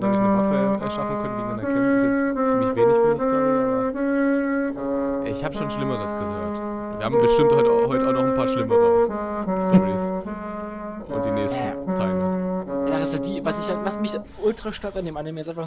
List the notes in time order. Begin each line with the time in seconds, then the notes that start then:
0.00 G3
0.79 G#3
1.61 C#4
2.34 C4
2.76 A#3
3.17 C4
3.93 C#4
4.75 C#3
5.53 G#3
7.11 A#3
7.89 C4
8.68 A#3
9.08 G#3
9.45 F#3
10.24 G#3
11.08 C#3
11.86 F#3
12.65 C#3
13.43 G#3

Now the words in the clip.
dadurch eine Waffe erschaffen können, gegeneinander kämpfen, ist jetzt ziemlich wenig für eine Story, aber ich habe schon Schlimmeres gehört. Wir haben ja. bestimmt heute, heute auch noch ein paar schlimmere Stories und die nächsten äh. Teile. Sache ist halt die, was, ich, was mich ultra stört an dem Anime, ist einfach